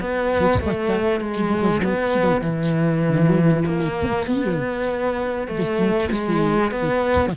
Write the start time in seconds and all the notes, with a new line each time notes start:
0.00 B3
0.60 A3
1.20 G#3
1.83 B3
2.41 E3
3.65 A#3
4.26 B3
5.47 A3
6.11 G#3
6.71 B3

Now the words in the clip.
fait trois tas rigoureusement identiques. Le lion lui demande mais pour qui euh, destines-tu ces, trois